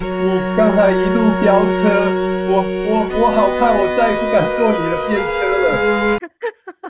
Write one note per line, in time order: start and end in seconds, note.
0.00 3.09 F#3
0.00 5.16 F#4
0.00 3.09 A#4
0.00 3.09 C#5
3.09 4.12 B3
3.09 6.18 B4
3.09 5.15 D#5
4.13 5.68 A#3
5.15 6.18 G#4
5.15 6.18 F5
5.70 6.18 G#3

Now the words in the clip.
：“你刚才一路飙车，我我我好怕，我再也不敢坐你的便车了。”